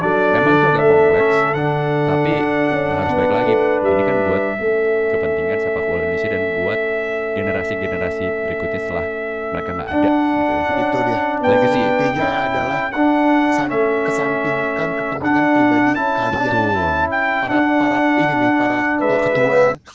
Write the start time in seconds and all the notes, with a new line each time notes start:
0.00 F#3 D4 A4 D5
0.42 D3
0.78 A3 E5
1.16 C#4
1.53 D3 D4 F#5
2.31 D4
2.71 C#4
3.07 B3 B4
3.44 A3
3.82 G3 E5
4.56 A3 C#4 A4
9.87 D4 F#5
10.68 C#4
11.40 B3 B4 G5
12.15 C#4 E4 A4
12.92 D4 F#5
13.66 A3 C#4 E5
15.21 D4 F#5
15.94 C#4 E4 A5
16.37 D4
16.73 E4
17.10 G5
17.46 D4 F#5
18.98 G#3 B4 E5
19.39 B3